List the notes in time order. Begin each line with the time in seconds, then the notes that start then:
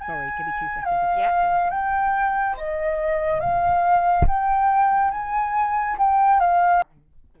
0.00 G#5
0.84 F5
1.69 G5
2.57 D#5
3.39 F5
4.27 G5
5.10 G#5
5.98 G5
6.40 F5